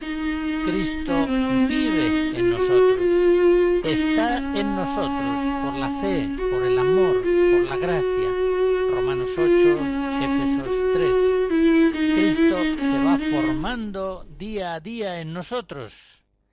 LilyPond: \new Staff \with { instrumentName = "viola" } { \time 4/4 \tempo 4 = 141 dis'2~ dis'8 cis'8 c'4 | dis'4. f'8 fis'4 f'4~ | f'4 dis'4 cis'2~ | cis'2. fis'4~ |
fis'4 f'4 fis'2~ | fis'2 f'4 cis'4~ | cis'4 fis'2 e'4 | dis'4 e'8 dis'8 cis'4 dis'4 | }